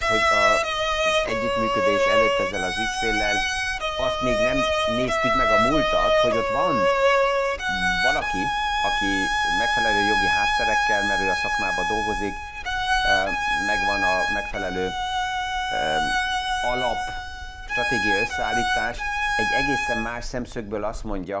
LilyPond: \new Staff \with { instrumentName = "violin" } { \time 4/4 \tempo 4 = 95 e''4 dis''4 cis''2 | fis''2 dis''2 | e''4 dis''4 cis''2 | fis''4 gis''2.~ |
gis''1 | fis''4 gis''2 fis''4~ | fis''1 | gis''4 fis''4 gis''2 | }